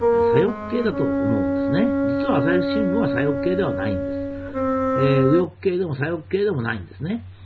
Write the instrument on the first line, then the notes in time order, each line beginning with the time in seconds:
bassoon
0.00 A#3
0.44 G#3
0.90 C#4
4.52 C4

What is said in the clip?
左翼系だと思うんですね。実は朝日新聞は左翼系ではないんです。えー、右翼系でも左翼系でもないんですね。